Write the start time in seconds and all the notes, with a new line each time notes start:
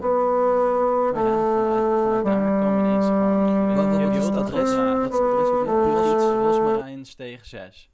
0.00 B3
1.14 A3
2.23 G3
4.52 C4
5.10 B3
5.66 A3